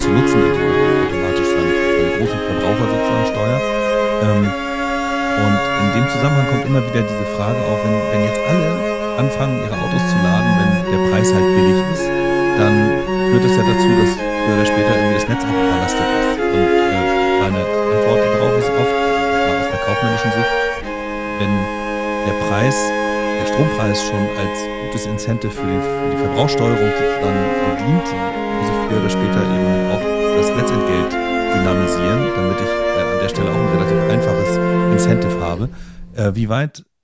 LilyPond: <<
  \new Staff \with { instrumentName = "violin" } { \time 4/4 \tempo 4 = 54 gis'4 cis''4 dis''2 | f''2 dis''2~ | dis''8. gis''4 ais''4 gis''4 ais''16~ | ais''8. gis''4 fis''4 f''4 dis''16~ |
dis''8. f''4 g''4 gis''4~ gis''16~ | gis''2. f''4~ | f''2 dis''2 | f''8 dis''8 d''4 c''2 | }
  \new Staff \with { instrumentName = "violin" } { \time 4/4 f'8 fis'8 gis'4. ais'8 c''4 | cis''2 c''2~ | c''8. cis''2.~ cis''16~ | cis''8. c''4 ais'4 gis'8 ais'8 c''16~ |
c''8. cis''2 c''4~ c''16~ | c''2. gis'4~ | gis'4 ais'2 gis'8 fis'8 | f'2 g'4 f'4 | }
  \new Staff \with { instrumentName = "viola" } { \time 4/4 cis'8 dis'8 f'4 dis'4 gis'4~ | gis'1~ | gis'4.~ gis'16 fis'4 f'4 fis'16~ | fis'16 f'8 dis'4 cis'8 dis'8 f'8 fis'8 gis'16~ |
gis'4.~ gis'16 ais'4 dis'4~ dis'16~ | dis'2. cis'4~ | cis'2. c'4~ | c'4 ais2 a4 | }
  \new Staff \with { instrumentName = "cello" } { \time 4/4 cis4 cis'4 c'4 gis4 | cis'4 cis4 gis2~ | gis8. f4 fis4 cis4 fis16~ | fis8. gis4 ais8 c'8 cis'4 gis16~ |
gis8. cis'4 ais4 gis4~ gis16~ | gis2. cis4 | cis'8 c'8 ais8 gis8 fis4 gis4 | a4 ais4 e4 f4 | }
>>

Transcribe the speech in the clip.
zu nutzen, indem er automatisch seine, seine großen Verbraucher sozusagen steuert. Ähm, und in dem Zusammenhang kommt immer wieder diese Frage auf, wenn, wenn jetzt alle anfangen, ihre Autos zu laden, wenn der Preis halt billig ist, dann führt das ja dazu, dass früher oder später irgendwie das Netz auch überlastet ist. Und äh, meine Antwort darauf ist oft, also erstmal aus einer kaufmännischen Sicht, wenn der Preis der Strompreis schon als gutes Incentive für, den, für die Verbrauchssteuerung sozusagen äh, dient, dann muss ich früher oder später eben halt auch das Netzentgelt dynamisieren, damit ich äh, an der Stelle auch ein relativ einfaches Incentive habe. Äh, wie weit